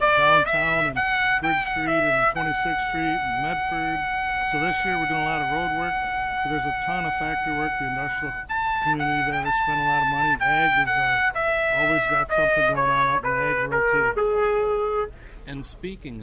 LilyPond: \new Staff \with { instrumentName = "trumpet" } { \time 4/4 \tempo 4 = 127 d''4 e''4 fis''4 g''8 fis''8 | e''4 fis''2.~ | fis''1~ | fis''1~ |
fis''2 a''4 fis''8. g''16 | a''2 g''4 fis''4 | e''2 dis''4 cis''4 | b'4 ais'4 gis'2 | }